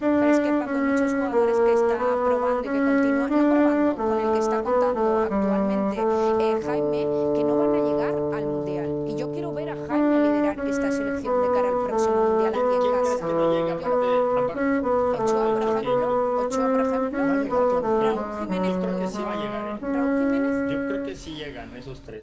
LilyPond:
\new Staff \with { instrumentName = "bassoon" } { \time 4/4 \tempo 4 = 91 d'4 cis'4 ais4 b4 | cis'4 d'4 a4 b8 a8 | g4 a4 d2~ | d2. d'4 |
cis'4 b4 a4 b4 | e4 b4 cis'8 b8 a4 | b4 c'4 cis'8 b8 a8 gis8 | fis4 gis4 cis'2 | }